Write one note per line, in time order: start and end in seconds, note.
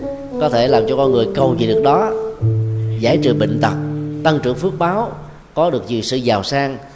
0.00 0.31 C#4
0.31 0.65 B3
0.66 1.00 A3
1.03 1.37 G3
1.37 1.67 E3
1.67 2.35 A3
2.40 3.04 A2
3.04 4.41 D3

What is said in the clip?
Có thể làm cho con người cầu gì được đó. Giải trừ bệnh tật, tăng trưởng phước báo, có được nhiều sự giàu sang